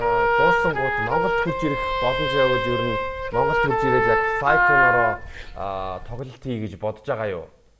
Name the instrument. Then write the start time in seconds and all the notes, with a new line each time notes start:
oboe
0.00 A#4
0.73 G#4
1.09 A#4
1.46 C5
3.32 A#4
3.69 A4
4.45 F4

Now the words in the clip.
дуусангууд Монголд хурж ирэх боломж байвал ер нь Монголд хурж ирээд яг Psychon-ороо тоглолт хий гэж бодож байгаа юу?